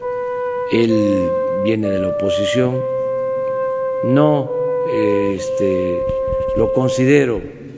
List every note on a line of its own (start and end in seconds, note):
0.00 0.87 B4
0.87 1.77 C5
1.82 2.70 D5
2.70 4.46 C5
4.46 5.35 B4
5.36 7.15 C5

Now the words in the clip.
él viene de la oposición, no eh, este, lo considero